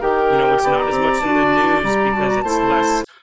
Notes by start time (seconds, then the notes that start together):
0.00 D#3 G4 A#4 G5
0.62 B3 D5
0.77 A#5
0.90 C4
1.20 D4 F#4 A5
1.83 G3 G4 A#5
2.12 F#4 A5
2.28 A#5
2.41 A3 E4 C5 A5